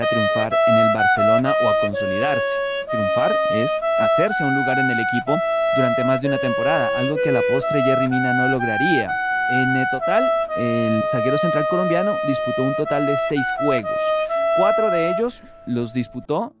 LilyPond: \new Staff \with { instrumentName = "clarinet" } { \time 4/4 \tempo 4 = 126 dis''4 e''4 fis''8 e''8 dis''4 | cis''2 dis''2 | e''4 fis''2 e''4~ | e''4 cis''2 b'4 |
e''4 fis''4 g''4 fis''4~ | fis''4 e''4 dis''2~ | dis''2. e''4 | fis''8 e''8 dis''4 e''2 | }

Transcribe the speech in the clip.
a triunfar en el Barcelona o a consolidarse. Triunfar es hacerse un lugar en el equipo durante más de una temporada, algo que a la postre Jerry Mina no lograría. En eh, total, el zaguero central colombiano disputó un total de seis juegos. Cuatro de ellos los disputó